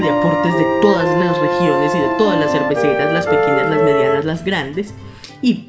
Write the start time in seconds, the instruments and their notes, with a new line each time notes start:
0.00 tuba D4, trombone F4, horn D5, trumpet A#5
0.49 tuba E4, trombone G4, horn C5
0.98 trombone F4, tuba F4, trumpet A5
2.01 tuba E4
2.22 tuba D4, horn D5
2.47 tuba C4
2.73 tuba A#3, trombone G4, trumpet G5
3.25 tuba A3, trombone A4, trumpet F5
3.50 tuba G3
3.72 tuba A3, horn C#5, trumpet E5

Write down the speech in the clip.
de aportes de todas las regiones y de todas las cerveceras, las pequeñas, las medianas, las grandes, y